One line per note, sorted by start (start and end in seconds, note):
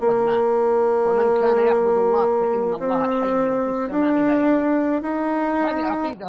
0.00 2.78 A#3
2.79 3.90 C4
3.90 5.02 D4
5.02 6.13 D#4